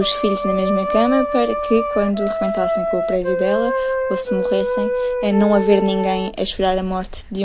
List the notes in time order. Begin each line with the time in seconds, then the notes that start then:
0.00 D5
2.12 E5
3.22 C5
4.24 B4
5.29 A4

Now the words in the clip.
os filhos na mesma cama para que, quando rebentassem com o prédio dela ou se morressem, uh, não haver ninguém a chorar a morte de